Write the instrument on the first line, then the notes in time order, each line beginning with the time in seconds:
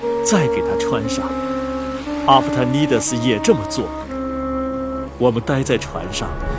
bassoon
0.00 A#3
1.01 C4
2.03 D4
3.05 D#4
4.07 C4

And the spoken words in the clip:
再给他穿上，阿夫坦尼德斯也这么做。我们待在船上，